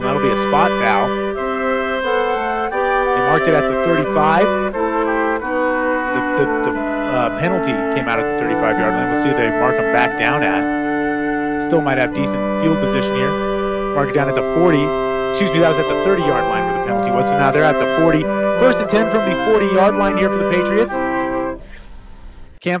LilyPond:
<<
  \new Staff \with { instrumentName = "flute" } { \time 4/4 \tempo 4 = 89 d''2 e''4 fis''4 | g''8 fis''8 e''4 d''4 c''4 | b'2 e''2 | fis''2 e''4 fis''4~ |
fis''2 d''2~ | d''4 e''2. | g''4 f''4 e''4 d''4 | e''8. f''16 d''2 c''4 | }
  \new Staff \with { instrumentName = "oboe" } { \time 4/4 b'2 c''2 | d''4. c''8 b'4 a'8 g'8 | fis'2 b'4 a'4~ | a'1~ |
a'2 b'2~ | b'4 c''2.~ | c''4. b'8 c''4 b'4 | c''4. b'16 a'16 b'4 g'4 | }
  \new Staff \with { instrumentName = "clarinet" } { \time 4/4 g'2. a'4 | g'2~ g'8 fis'8 e'4 | dis'4 d'2 cis'4 | d'2~ d'8 cis'8 d'4~ |
d'2. g'4~ | g'1~ | g'1~ | g'8 e'8 g'8 d'8 g'8 f'8 e'4 | }
  \new Staff \with { instrumentName = "bassoon" } { \time 4/4 g2 c'4 b8 a8 | b4 c'4 g4 a4 | b4. a8 gis4 a4 | d8 e8 fis8 d8 a4 d4~ |
d2 g2~ | g4 c2~ c8 d8 | e8 f8 g4 c'4 g8 f8 | e8 c8 g2 c4 | }
>>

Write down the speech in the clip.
and that'll be a spot foul. They marked it at the 35. The the, the uh, penalty came out at the 35 yard line. We'll see they mark them back down at. Still might have decent field position here. Mark it down at the 40. Excuse me, that was at the 30 yard line where the penalty was. So now they're at the 40. First and 10 from the 40 yard line here for the Patriots. Cam